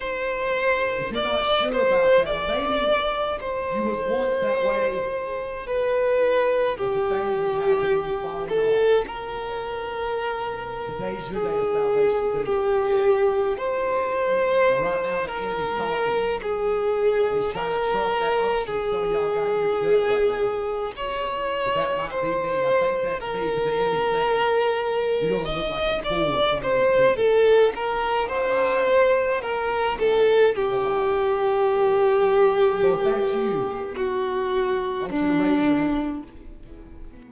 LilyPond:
\new Staff \with { instrumentName = "violin" } { \time 4/4 \tempo 4 = 53 c''4 d''8 c''8 d''4 c''4~ | c''4 b'4 g'4. a'8 | ais'2 gis'4 g'4 | c''4. ais'4 gis'4 ais'8~ |
ais'8 gis'2 cis''4 c''8~ | c''8 ais'2 dis''8 d''8 c''8 | a'8 ais'8 c''4 ais'8 a'8 g'4~ | g'2 fis'4 d'4 | }